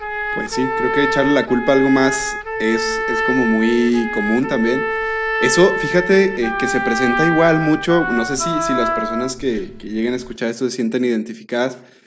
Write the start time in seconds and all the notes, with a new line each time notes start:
0.00 G#4
0.51 A4
1.48 G#4
2.45 A4
3.93 G#4
4.42 A4
6.41 G4
7.87 F#4
8.38 E4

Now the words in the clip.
Pues sí, creo que echarle la culpa a algo más es, es como muy común también. Eso, fíjate eh, que se presenta igual mucho, no sé si, si las personas que, que lleguen a escuchar esto se sienten identificadas,